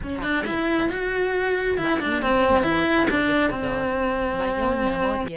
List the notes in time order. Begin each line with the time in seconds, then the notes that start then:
0.03 C#4
0.22 D4
0.46 E4
0.89 F#4
1.77 E4
2.00 D4
2.21 C4
2.63 E4
3.10 D4
3.50 C4